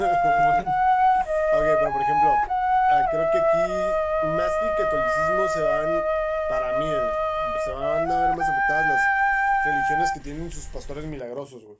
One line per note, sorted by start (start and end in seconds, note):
0.00 0.61 F5
0.63 1.24 F#5
1.25 1.85 D#5
1.85 2.45 G#5
2.47 3.06 F#5
3.06 3.67 E5
3.67 7.76 D#5
7.79 8.05 E5
8.05 8.36 F#5
8.38 10.20 G5